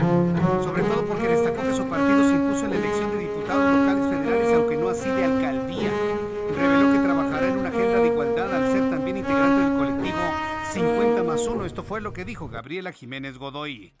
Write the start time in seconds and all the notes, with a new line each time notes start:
0.00 F3
0.40 F#3
0.80 G#3
1.17 A#3
1.56 C4
1.92 C#4
2.73 G#3
3.47 C#4
4.23 A#3
4.99 C4
5.81 G#3
6.55 C#4
7.33 C4
7.71 A#3
8.45 C4
9.22 C#4
10.04 D#4
10.76 A#3